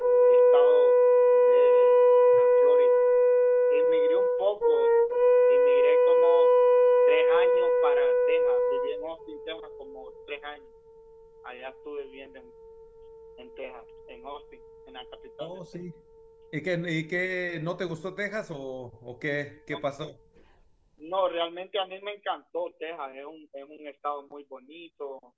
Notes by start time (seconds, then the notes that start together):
0.00 B4
4.60 A#4
5.10 B4
9.17 A4